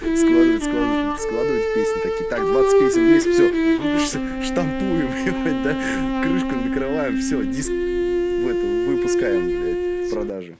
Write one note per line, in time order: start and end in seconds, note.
0.04 0.60 E4
0.60 1.18 D4
1.18 2.35 A4
2.36 2.93 G4
2.93 3.22 E4
3.23 3.52 F4
3.52 3.80 E4
3.80 4.09 D4
4.11 7.64 C4
7.64 10.29 F4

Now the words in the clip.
складывают, складывают, складывают песни такие. Так, 20 песен есть, все, Выпуск. штампуем, да, крышку накрываем, все, диск в это выпускаем, блядь, в продаже.